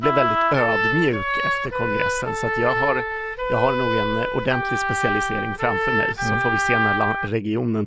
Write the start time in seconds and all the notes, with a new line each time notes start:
0.01 E4
0.55 A4
1.11 C#5
1.71 B4
2.25 A4
3.37 B4
4.48 G4
5.58 A4
6.17 G4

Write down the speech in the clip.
blev väldigt ödmjuk efter kongressen, så att jag har, jag har nog en ordentlig specialisering framför mig. Så mm. får vi se när regionen